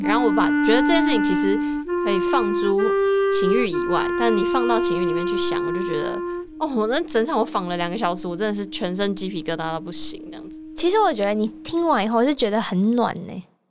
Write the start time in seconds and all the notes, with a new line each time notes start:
0.00 D4
1.84 F4
2.74 G4
3.70 F4
6.44 D#4